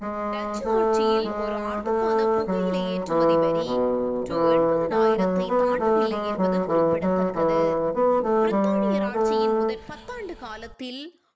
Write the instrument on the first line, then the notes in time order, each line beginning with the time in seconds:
bassoon
0.00 G#3
0.64 A3
1.23 G#3
1.84 A3
2.46 F#3
3.07 E3
3.64 B2
4.29 E3
4.90 A3
5.17 F#3
5.47 B3
5.79 A3
6.10 G#3
6.37 F#3
6.67 E3
7.01 F#3
7.34 E3
7.93 B3
8.22 A3
8.50 G3
9.12 A3